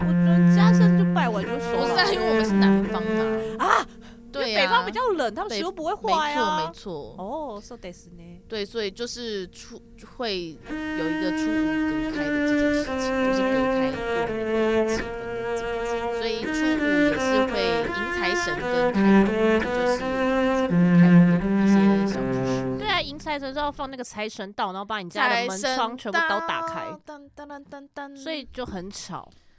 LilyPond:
\new Staff \with { instrumentName = "cello" } { \time 4/4 \tempo 4 = 84 f2 ais4 a8 g8 | a4 ais2.~ | ais1~ | ais2. dis'4~ |
dis'4 d'4 c'4. ais8 | a4 ais2 dis'8 d'8 | c'8 ais8 f'4 b8 g8 a8 b8 | c'4 f4 g4 c4 | }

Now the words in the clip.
我觉得家圣就拜完就收了。不是、啊，因为我们是南方啊啊，对北方比较冷，他们食物不会坏啊。没错，没错。哦，，so 得是呢。对，所以就是出会。有一个初五隔开的这件事情，就是隔开过年的气氛跟禁忌，所以初五也是会迎财神跟开工，这就是初五开工的一些小知识。对啊，迎财神是要放那个财神到，然后把你家的门窗全部都打开，噔噔噔噔噔，所以就很吵。